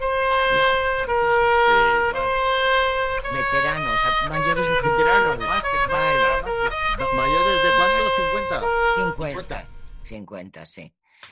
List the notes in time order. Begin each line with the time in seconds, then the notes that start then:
0.00 C5
1.07 A#4
2.14 C5
3.23 C#5
3.75 D#5
4.32 C#5
4.55 B4
4.82 A#4
5.40 D#5
5.62 C#5
5.88 C5
6.46 A#4
6.70 D#5
6.98 C5
8.61 A#4